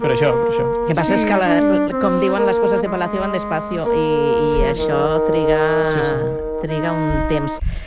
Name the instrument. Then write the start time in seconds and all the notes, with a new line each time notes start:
bassoon
0.00 A#3
0.96 D#4
1.44 D4
1.90 C4
2.35 A#3
2.84 G#3
3.84 A#3
4.75 D#3
6.67 D#4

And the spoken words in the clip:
per això, per això. El que passa Sí, és que, la, sí. com diuen, les coses de Palacio van despacio i, i Sí. això triga, Sí, sí. triga un temps.